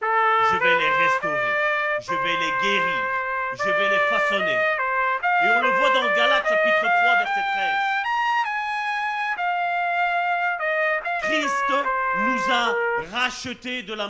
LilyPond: \new Staff \with { instrumentName = "trumpet" } { \time 4/4 \tempo 4 = 147 a'4. b'8 c''4 d''4~ | d''4 c''2.~ | c''8. d''2 dis''4 c''16~ | c''8. f''4 c''4 d''4 dis''16~ |
dis''8. f''4 g''2 ais''16~ | ais''8. gis''2~ gis''16 f''4~ | f''2 dis''4 f''8 dis''8 | cis''4 c''2 ais'4 | }